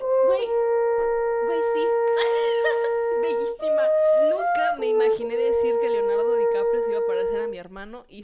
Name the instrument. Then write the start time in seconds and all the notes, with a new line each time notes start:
horn
0.00 C5
0.39 A#4
3.59 D#5
4.37 F5
4.79 A4
5.20 A#4